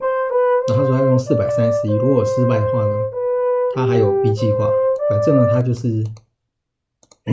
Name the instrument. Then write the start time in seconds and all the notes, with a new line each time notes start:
horn
0.00 C5
0.30 B4
0.61 C5
1.26 D5
1.87 C5
3.12 B4
3.74 G4
4.37 C5
4.98 D5